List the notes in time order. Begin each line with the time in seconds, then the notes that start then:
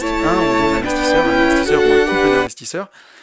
0.00 A3 E4 C#5 A5
0.82 B3 D4 B4 G5
1.23 C#4 E4
1.64 D4 F#4 A4 F#5
2.05 G4 B4